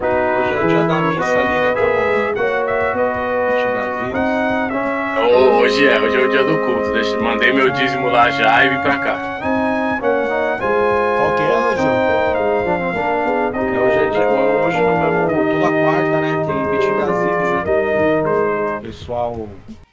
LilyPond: <<
  \new Staff \with { instrumentName = "trumpet" } { \time 4/4 \tempo 4 = 102 b'4. cis''8 dis''4 e''4 | fis''8 e''8 dis''2 fis''4 | e''4 dis''2.~ | dis''4 f''2~ f''8 fis''8 |
gis''4 fis''4 gis''2 | g''4 f''2 dis''4 | f''2 dis''2 | c''4 d''4 dis''4 c''4 | }
  \new Staff \with { instrumentName = "horn" } { \time 4/4 fis'4 gis'8 ais'8 b'2 | cis''4 b'2 gis'4~ | gis'1~ | gis'1~ |
gis'4 cis''4 c''2~ | c''2 ais'8 gis'8 g'4 | c''4 ais'8 gis'8 g'2 | gis'2 ais'4. gis'8 | }
  \new Staff \with { instrumentName = "trombone" } { \time 4/4 dis'4 e'4 fis'4 gis'4 | fis'2. dis'4 | cis'4 c'2.~ | c'4 cis'2. |
dis'4 cis'8 dis'8 f'2 | dis'4. d'16 c'16 d'4 dis'4~ | dis'4 d'4 dis'2~ | dis'4 f'4 dis'2 | }
  \new Staff \with { instrumentName = "tuba" } { \time 4/4 b4 e4 b4 ais8 gis8 | ais4 b2 c'4 | cis'4 gis2.~ | gis4 cis2 cis'4 |
c'4 ais4 gis4. ais8 | c'8 ais8 gis8 f8 ais8 b8 c'8 ais8 | gis4 ais4 dis2 | gis8 g8 f4 g8 dis8 gis4 | }
>>